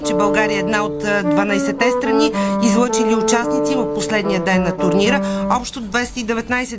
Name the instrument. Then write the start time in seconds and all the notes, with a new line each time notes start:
bassoon
0.00 D3
1.21 D4
1.46 C#4
1.78 B3
2.02 A3
2.32 G3
2.86 A3
3.40 D3
4.22 E3
4.50 F#3
4.76 D3
5.04 G3